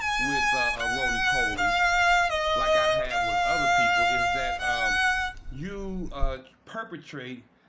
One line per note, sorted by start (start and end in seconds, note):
0.00 0.76 G#5
0.79 1.55 F#5
1.57 2.29 F5
2.29 3.05 D#5
3.10 4.58 F5
4.58 5.34 F#5